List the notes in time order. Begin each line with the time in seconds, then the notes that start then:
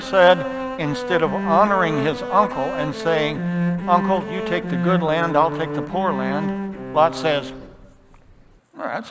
0.00 C4
0.80 B3
1.23 G3
1.67 A3
2.09 B3
2.51 C4
2.92 A3
3.36 F3
3.81 G3
4.21 A3
4.63 F3
5.04 D3
5.88 G3
6.75 C3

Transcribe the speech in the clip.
said, instead of honoring his uncle and saying, Uncle, you take the good land, I'll take the poor land, Lot says, That's